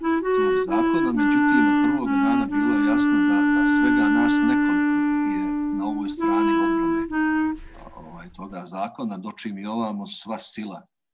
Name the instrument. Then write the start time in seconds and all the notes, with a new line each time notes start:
clarinet
0.00 E4
0.21 F#4
0.66 E4
1.13 D4
2.01 C#4
2.48 D4
6.17 E4
7.07 D#4